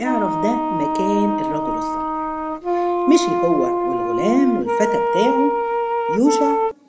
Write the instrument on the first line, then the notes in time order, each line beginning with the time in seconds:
saxophone
0.00 D#4
2.60 F4
4.64 A#4
6.22 A4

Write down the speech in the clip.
اعرف ده مكان الرجل الصالح. مشي هو والغلام والفتى بتاعه يوشع